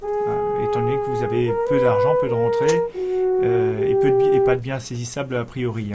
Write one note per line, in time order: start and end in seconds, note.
0.01 1.46 G#4
1.46 1.66 A#4
1.66 2.27 B4
2.27 2.89 A#4
2.94 3.75 F#4
3.75 4.59 G4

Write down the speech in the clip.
hein, étant donné que vous avez peu d'argent, peu de rentrées et, peu de, et pas de biens saisissables a priori.